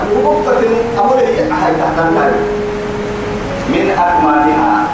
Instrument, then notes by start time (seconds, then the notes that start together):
tuba
0.00 G#3
0.69 A#3
1.34 D#3
2.05 G#3
3.45 C#4
4.17 D#4